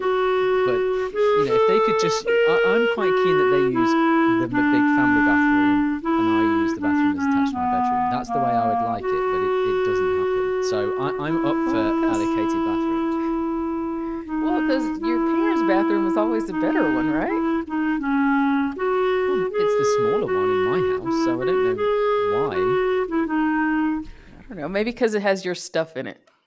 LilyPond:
\new Staff \with { instrumentName = "clarinet" } { \time 4/4 \tempo 4 = 80 fis'4. gis'8 a'4 ais'4 | fis'4 e'4 d'2 | e'4 d'8 cis'8 b4 ais4 | fis'2. e'4~ |
e'2. dis'4 | e'2 dis'4 e'8 dis'8 | cis'4 fis'4 gis'4 fis'4 | e'8 fis'8 gis'4 fis'8. e'16 dis'4 | }